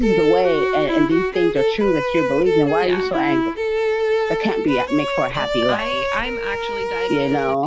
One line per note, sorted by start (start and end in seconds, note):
0.01 0.44 A4
0.44 0.88 F#4
0.88 1.10 E4
1.10 1.32 F#4
1.34 1.54 G#4
1.54 1.77 A4
1.79 2.44 B4
2.44 2.66 A4
2.67 2.89 G#4
2.91 3.12 F#4
3.12 3.56 E4
3.56 4.66 A4
4.66 4.87 B4
4.87 5.31 C#5
5.34 5.77 D5
5.77 6.22 C#5
6.22 7.55 A#4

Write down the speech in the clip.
is the way and, and these things are true that you're believing, why are you so angry? That can't be make for a happy life. I I'm actually diagnosed you know?